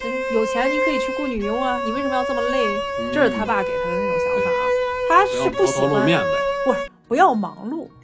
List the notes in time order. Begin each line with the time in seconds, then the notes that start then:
0.00 C5
1.41 C#5
3.45 B4
5.53 C#5